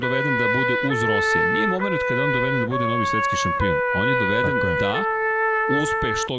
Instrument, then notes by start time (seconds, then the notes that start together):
trumpet
0.01 B4
0.89 A4
1.80 B4
2.70 C#5
3.59 B4
4.93 A4